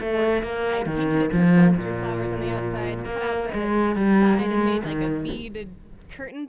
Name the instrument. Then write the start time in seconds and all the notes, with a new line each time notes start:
cello
0.00 A3
0.43 A#3
0.86 D#3
1.32 F3
1.76 A#2
3.05 A#3
3.54 G#3
3.95 G3
4.38 G#3
4.84 D#3